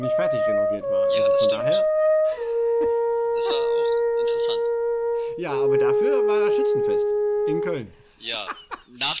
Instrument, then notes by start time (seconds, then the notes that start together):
horn
0.00 D#5
0.80 C#5
1.57 D#5
2.37 A#4
5.48 G#4